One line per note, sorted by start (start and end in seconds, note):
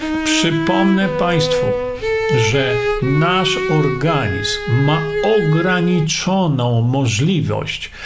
0.00 0.50 D#4
0.50 1.00 E4
1.00 2.01 B3
2.01 2.51 A4
2.52 3.01 G#4
3.01 4.02 F#4
4.04 6.06 G#4